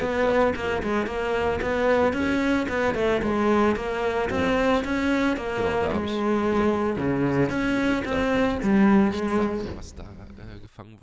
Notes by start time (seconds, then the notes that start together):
0.00 B3
0.55 A#3
0.82 G#3
1.06 A#3
1.61 B3
2.13 C#4
2.68 B3
2.94 A3
3.22 G#3
3.75 A#3
4.29 C4
4.84 C#4
5.36 A#3
5.92 G#3
6.96 C#3
7.49 C#4
8.05 C4
8.62 G3
9.11 G#3